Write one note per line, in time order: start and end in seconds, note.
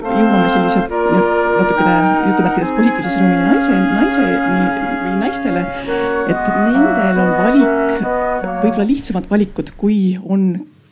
0.00 0.86 A3
0.00 0.88 C4
0.00 0.89 C5
0.00 0.88 F5
0.88 1.75 A#3
0.88 1.73 F4
0.88 2.60 A#4
0.88 1.76 D5
1.73 3.02 D#4
1.73 2.60 D#4
1.73 2.19 G5
2.19 2.60 F#5
2.60 3.02 C4
2.60 5.84 G#4
2.60 3.03 G#5
3.02 3.88 C#4
3.02 5.83 F5
3.08 6.30 C#4
3.92 5.43 C#3
5.43 5.85 C#4
5.84 6.27 A#3
5.84 8.90 F#4
5.84 6.27 C#5
6.27 6.70 G#3
6.27 6.70 B3
6.27 6.70 D#5
6.70 7.13 F#3
6.70 7.13 A#3
6.70 7.14 E5
7.13 7.56 B3
7.13 7.55 D#5
7.55 8.01 A#3
7.55 7.99 C#4
7.55 7.98 E5
7.99 8.42 B3
7.99 8.40 B3
7.99 8.40 D#5
8.40 8.84 F#3
8.40 8.85 A#3
8.40 8.83 C#5